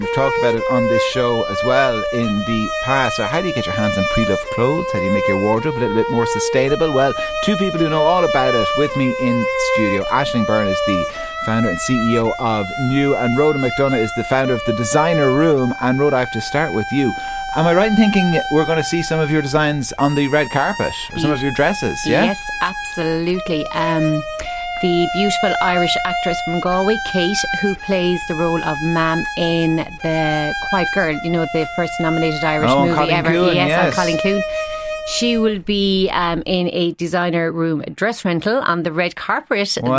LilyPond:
\new Staff \with { instrumentName = "violin" } { \time 4/4 \tempo 4 = 54 ais'8 c''8 d''4 dis''4 d''4 | c''4 ais'4 dis''4 d''4 | c''4 d''4 e''4 f''4~ | f''4 d''4 g''2~ |
g''2 ais''4 gis''4~ | gis''4 dis''4 f''2 | g''4 gis''2 g''4 | f''2 dis''2 | }